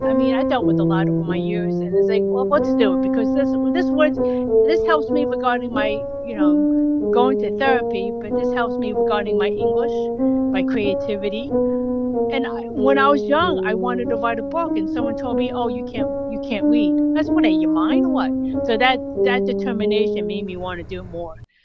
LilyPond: \new Staff \with { instrumentName = "tuba" } { \time 4/4 \tempo 4 = 94 c'4 e4 f4 g4 | c'2~ c'8 b8 a4 | b4 cis'4 d'4 gis4 | ais4 b4 ais8 gis8 ais4 |
c'4 cis'4 b4 ais4 | gis4 fis4 cis'4 dis'8 cis'8 | b4 cis'4 d'4 dis'4 | c'4 cis'4 g4 gis4 | }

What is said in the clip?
I mean, I dealt with a lot over my years, and it's like, well, let's do it because this this works. This helps me regarding my, you know, going to therapy, but this helps me regarding my English, my creativity, and I, when I was young, I wanted to write a book, and someone told me, "Oh, you can't, you can't read." That's what are you mind or what? So that that determination made me want to do more.